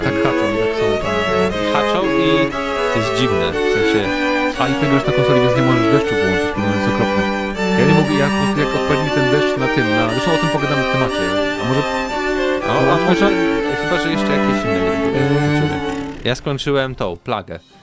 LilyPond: <<
  \new Staff \with { instrumentName = "violin" } { \time 4/4 \tempo 4 = 119 cis''4. dis''8 e''4 dis''4 | cis''4 e''2 fis''4 | g''4 fis''8 e''8 d''4 e''4 | fis''4 g''2 a''4 |
ais''4 a''2 g''4 | ais''4 g''4 ais''8 a''4.~ | a''4 g''2 fis''4 | e''2 fis''2 | }
  \new Staff \with { instrumentName = "violin" } { \time 4/4 gis'4 a'4 cis''4 c''4 | gis'4 cis''4. b'8 a'4 | b'4 cis''4 b'4. a'8~ | a'4 b'2 d''4~ |
d''4 dis''4 d''4 ais'8 c''8 | d''4 dis''4 d''4 dis''4 | d''8 c''8 b'4 a'2 | b'4 a'2. | }
  \new Staff \with { instrumentName = "viola" } { \time 4/4 e'4. fis'8 gis'8 a'8 dis'8 gis'8 | e'4 gis'4 g'4 fis'8 e'8 | d'4 cis'4 fis'4 e'4 | d'2. a'4 |
g'2 fis'4 g'4~ | g'1 | fis'4 g'4 e'4 d'4~ | d'4 cis'4 d'4 cis'4 | }
  \new Staff \with { instrumentName = "cello" } { \time 4/4 cis'8 b8 a4 gis8 fis8 gis4 | cis4 cis'8 b8 a4 d'8 cis'8 | b4 ais4 b4 cis'4 | d'4 g2 fis4 |
g4 c'4 d'4 dis'4 | d'4 c'4 d'4 c'4 | d'4 e'4 cis'4 d'4 | g4 a4 d2 | }
>>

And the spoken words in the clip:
i tak haczą, i tak są tam... E... haczą i to jest dziwne, w sensie A i ty grasz na konsoli, więc nie możesz deszczu wyłączyć, podobno jest okropny. Ja nie mogę, ja po prostu jak odpalili ten deszcz na tym, na... Zresztą o tym pogadamy w temacie, a może... o, a może, chyba, że jeszcze jakieś inne gry były u Eee. ciebie. Ja skończyłem tą, Plagę,